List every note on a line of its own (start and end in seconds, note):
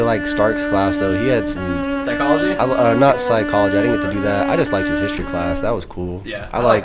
0.00 1.56 D4
1.56 2.07 C#4
2.07 2.56 D4
2.56 3.09 C#4
3.11 3.36 B3
3.36 4.13 D4
4.13 4.65 C#4
4.65 5.17 D4
5.22 5.74 C#4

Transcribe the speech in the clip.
like Stark's class though. He had some, Psychology. I, uh, not psychology. I didn't get to do that. I just liked his history class. That was cool. yeah, I like